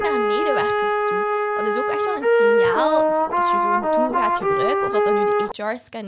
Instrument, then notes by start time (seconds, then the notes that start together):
trombone
0.00 G#4
2.21 A#4
2.75 D#4
3.31 F4
3.82 D#4
4.13 F4
4.41 G4
4.92 G#4